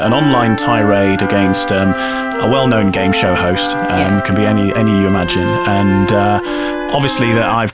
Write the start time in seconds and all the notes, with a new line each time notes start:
0.00 C#4 E4 A4 G5
0.57 D4 F5
1.15 B3 G4
1.75 C4 E5
2.31 A#3
2.91 A3 A4 F5
3.50 B3 D4 G4
4.06 C4 E5
4.66 C3 G4 C5
5.22 F3 F4 A5
5.84 F4
6.41 D4 B4 G#5
6.98 C4 D#4 C5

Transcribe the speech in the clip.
an online tirade against um, a well-known game show host, um, yeah. can be any any you imagine, and uh, obviously that I've